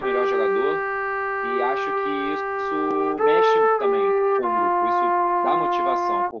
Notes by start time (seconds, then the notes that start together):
0.01 G4
3.18 A4
3.80 G4
4.42 F4